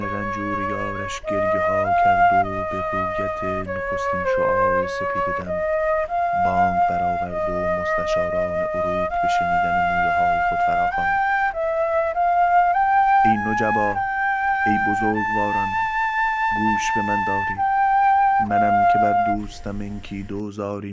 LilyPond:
\new Staff \with { instrumentName = "flute" } { \time 4/4 \tempo 4 = 99 cis''2 dis''4 f''4 | dis''2 cis''4 c''4 | cis''4 dis''4 f''2 | dis''2. f''4~ |
f''2 g''4 e''4 | f''4 g''4 gis''4 g''4~ | g''4 a''2.~ | a''4 g''4. f''4. | }